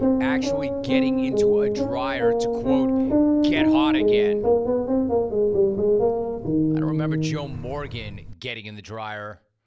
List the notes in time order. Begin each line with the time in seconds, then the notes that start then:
0.00 C4
0.42 C#4
0.88 C4
1.32 G#3
1.76 C#4
2.19 A#3
2.64 C4
3.09 D4
3.57 D#4
3.98 G#3
4.43 A#3
4.65 B3
4.87 C4
5.09 A#3
5.30 G#3
5.54 G3
5.77 G#3
5.99 A#3
6.44 D#3